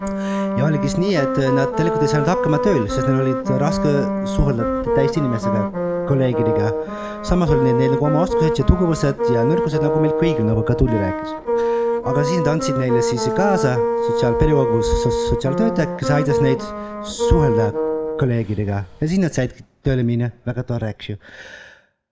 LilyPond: \new Staff \with { instrumentName = "bassoon" } { \time 4/4 \tempo 4 = 105 g2 c'8 b8 a4 | b4 c'4 g2 | c'8 ais8 gis8 g8 f4 dis4 | gis4 ais4 c'8 ais8 gis4 |
ais4 dis2 dis'4 | ais4 b4 c'8 ais8 a4 | ais2. f4 | c'8 ais8 gis4 ais4 dis4 | }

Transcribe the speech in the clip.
ja oligi siis nii, et nad tegelikult ei saanud hakkama tööl, sest neil olid raske suhelda täiesti inimestega, kolleegidega. samas oli neil, neil nagu oma oskused ja tugevused ja nõrkused nagu meil kõigil, nagu ka Tulli rääkis aga siis nad andsid neile siis kaasa sotsiaalpedagoog või sotsiaaltöötaja, kes aitas neid suhelda kolleegidega. Ja siis nad said tööle minna, väga tore, eks ju.